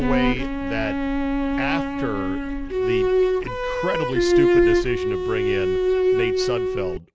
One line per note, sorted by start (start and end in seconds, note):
0.00 0.36 B3
0.38 2.70 C#4
2.70 3.41 F#4
3.45 4.13 B4
4.13 4.84 F4
4.85 6.97 F#4